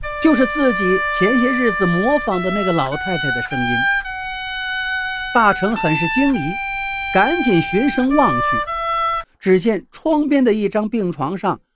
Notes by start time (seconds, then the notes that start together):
0.02 D5
2.30 E5
2.91 F#5
3.50 G5
4.04 F#5
5.75 A5
6.33 G5
8.10 D5
8.66 E5